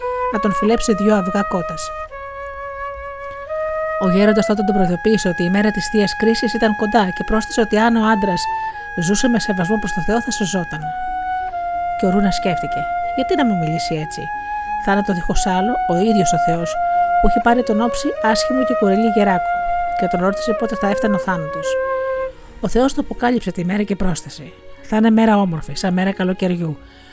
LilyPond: \new Staff \with { instrumentName = "flute" } { \time 4/4 \tempo 4 = 86 b'8 cis''8 dis''2 cis''4~ | cis''4 dis''4 e''8 fis''8 gis''4~ | gis''2.~ gis''8 a''8~ | a''8 gis''2. fis''8~ |
fis''8 f''2.~ f''8 | gis''2 fis''4 f''8. dis''16 | f''4 cis''4 dis''4 f''4~ | f''4 dis''8 cis''8 c''8 cis''8 c''4 | }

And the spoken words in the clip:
να τον φιλέψει δύο αυγά κότας. Ο γέροντας τότε τον προειδοποίησε ότι η μέρα της θείας κρίσης ήταν κοντά και πρόσθεσε ότι αν ο άντρας ζούσε με σεβασμό προς το Θεό, θα σωζόταν. Και ο Ρούνας σκέφτηκε, γιατί να μου μιλήσει έτσι; Θάνατο δίχως άλλο, ο ίδιος ο Θεός, που είχε πάρει τον όψη άσχημο και κουρελί γεράκο, και τον ρώτησε πότε θα έφτανε ο θάνατος. Ο Θεός το αποκάλυψε τη μέρα και πρόσθεσε: Θα είναι μέρα όμορφη, σαν μέρα καλοκαιριού.